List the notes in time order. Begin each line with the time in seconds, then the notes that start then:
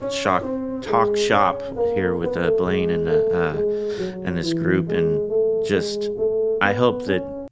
0.00 C#4
0.42 C4
0.87 G#3
1.31 C#4
1.76 A#3
2.23 B3
2.43 A3
2.65 G#3
3.07 A3
3.52 G#3
3.98 F#3
4.42 E3
4.87 G#3
5.29 A3
5.71 G#3
6.17 A3
6.62 B3
7.06 C#4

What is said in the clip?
shock, talk shop here with uh, Blaine and uh, uh, and this group, and just I hope that